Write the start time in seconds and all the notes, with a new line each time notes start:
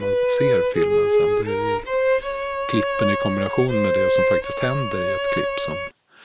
0.00 B4
0.74 G#4
1.45 A#4
1.86 C5
2.21 C#5
3.68 C5
4.42 C#5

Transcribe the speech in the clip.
man ser filmen sen. Då är det ju klippen i kombination med det som faktiskt händer i ett klipp. Som,